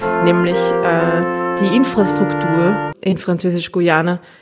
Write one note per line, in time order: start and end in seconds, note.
0.00 1.98 F3
0.00 0.46 A3
0.00 0.96 C4
0.00 0.50 F4
0.49 0.96 A#3
0.49 0.99 G4
0.96 1.94 C4
0.96 2.93 F4
0.96 1.98 A4
1.97 2.93 D3
1.97 2.93 D4
1.97 2.93 A#4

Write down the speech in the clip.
nämlich äh, die Infrastruktur in Französisch-Guyana,